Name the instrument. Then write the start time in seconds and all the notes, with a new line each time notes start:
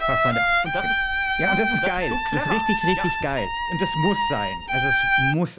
violin
0.00 E5
0.32 F5
0.65 G5
2.00 A5
3.36 A#5
4.67 G5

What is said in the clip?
Pathfinder. Und das ist ja und das ist und geil. Das ist, so das ist richtig, richtig ja. geil. Und das muss sein. Also es muss.